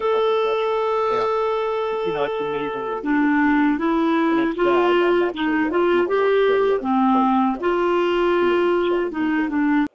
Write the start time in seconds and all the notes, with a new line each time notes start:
0.00 A4
3.03 D4
3.78 E4
4.55 F4
5.34 D#4
5.70 F4
6.07 G4
6.80 C4
7.60 F4
9.11 D#4
9.49 D4